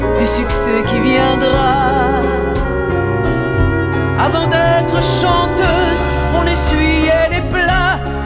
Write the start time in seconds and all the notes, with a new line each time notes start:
0.00 G#3 D#4 G#4 B4
0.44 E4
0.85 D#3 F#4
1.76 F3 C#4 G#4
2.63 F#3 F#4 A#4
3.52 F#2
4.39 B2 D4 B4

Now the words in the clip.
du succès qui viendra. Avant d'être chanteuse, on essuyait les plats